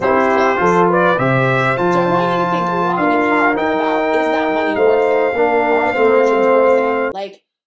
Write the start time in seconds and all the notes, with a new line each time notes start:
0.00 C4 E4 G4 C5
0.56 F3 F4 A4
0.89 B4 D5
1.18 C3 G4 C5 E5
1.76 F3 F4 A5
2.96 D4 A#4 F5
3.55 D#4 G5
4.75 A3 C5 F5
5.33 A#3 D4 A#4
5.92 A3 C4 C5